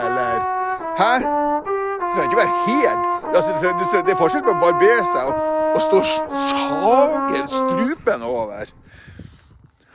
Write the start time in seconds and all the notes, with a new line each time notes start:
0.00 F#4
0.79 E4
1.22 D4
1.65 G4
2.00 F4
3.26 D#4
3.64 F4
4.04 F#4
4.42 F4
5.28 D#4
6.28 C#4
6.88 C4
7.09 C#4
7.49 C4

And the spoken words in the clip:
eller Hæ? Det trenger ikke være helt altså, Det er forskjell på å barbere seg og, og stå og sage strupen over.